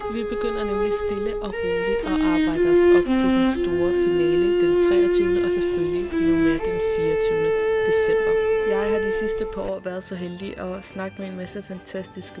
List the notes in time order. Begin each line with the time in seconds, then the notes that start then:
0.00 G#4
1.53 A#4
2.03 D#4
2.55 F4
3.05 C4
3.55 F4
6.11 E4
6.59 A4